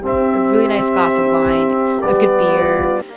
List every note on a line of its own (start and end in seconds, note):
0.00 2.02 C4
0.00 2.50 G4
0.00 2.01 E5
2.01 3.02 G3
2.01 3.02 B3
2.01 3.01 D5
2.54 3.02 F4